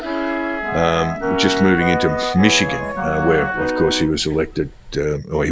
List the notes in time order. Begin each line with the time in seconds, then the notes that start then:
0.00 C#4 E4 G#4 E5
0.61 G#3 B3
1.17 A#3 C#4 F#4
1.76 B3 D#5
2.35 E3 G#4 C#5
2.65 A#3
2.78 G#3
2.94 F#3 A#3 F#4
3.53 B2 D#4 B4